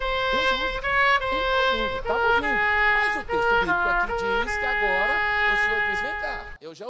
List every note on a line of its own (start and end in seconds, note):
0.00 0.82 C5
0.82 1.20 C#5
1.20 2.01 C5
2.04 2.42 A#4
2.42 3.23 G#4
3.28 3.66 A#4
3.66 4.07 F4
4.08 4.45 A#4
4.45 6.49 G#4